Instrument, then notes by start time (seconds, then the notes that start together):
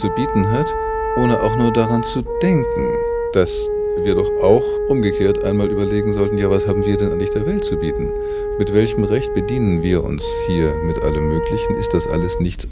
horn
0.00 A4
2.25 A#4
3.41 G#4
10.19 A#4